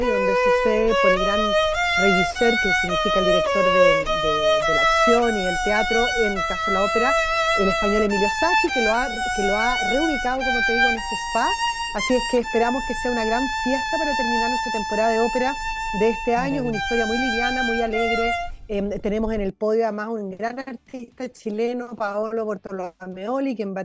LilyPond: \new Staff \with { instrumentName = "violin" } { \time 4/4 \tempo 4 = 104 b'4. cis''8 dis''4 f''4 | fis''4 dis''4 cis''4 dis''4 | e''4 fis''2 e''4~ | e''2 a''4 g''8 fis''8~ |
fis''2 g''4 ais''4~ | ais''8. c'''16 ais''8 a''2~ a''8~ | a''1~ | a''4 g''2 f''4 | }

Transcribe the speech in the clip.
Y donde sucede por el gran regisseur, que significa el director de, la acción y el teatro, en el caso de la ópera, el español Emilio Sacchi, que lo, ha, que lo ha reubicado, como te digo, en este spa. Así es que esperamos que sea una gran fiesta para terminar nuestra temporada de ópera de este año. Es una historia muy liviana, muy alegre. Em, tenemos en el podio además un gran artista chileno, Paolo Bortolomeoli, quien va a